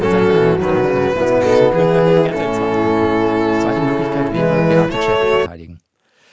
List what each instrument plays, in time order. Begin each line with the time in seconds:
0.00 cello F#3, trombone C#4, horn F#4, violin A4
0.32 cello E3
0.57 cello D#3, trombone F#3, violin B4
0.84 cello C#3
1.13 cello B2, trombone B3, horn E4
1.43 horn D#4, violin A4
1.72 cello E3, horn E4, violin G#4
2.30 cello A2, trombone C#4, violin A4
3.74 cello C#3
4.32 cello E3, trombone G#3, violin B4
4.89 cello A3, trombone A3, violin C#5
5.19 horn F#4